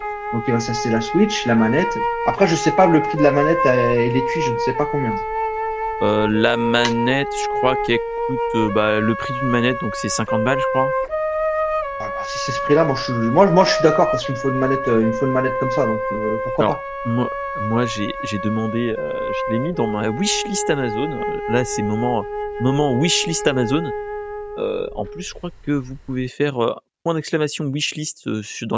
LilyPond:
\new Staff \with { instrumentName = "flute" } { \time 4/4 \tempo 4 = 76 gis'2 ais'4 gis'4 | c''4 ais'4 a'2 | ais'4 gis'4 ais'4 cis''4~ | cis''4 c''4 dis''4 cis''4~ |
cis''4 dis''4 cis''4 c''4~ | c''4 cis''2. | c''4 gis'2.~ | gis'1 | }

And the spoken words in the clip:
Donc il va s'acheter la Switch, la manette. Après, je sais pas le prix de la manette euh, et l'étui, je ne sais pas combien. Euh, la manette, je crois qu'elle coûte bah, le prix d'une manette, donc c'est 50 balles, je crois. Ah, bah, si c'est ce prix-là, moi je suis, moi, moi, je suis d'accord parce qu'il me faut une manette, il me faut une manette comme ça, donc pourquoi Alors, pas. Moi, moi j'ai demandé, je l'ai mis dans ma wishlist Amazon. Là, c'est moment, moment wishlist Amazon. Euh, en plus, je crois que vous pouvez faire euh, point d'exclamation wishlist euh, dans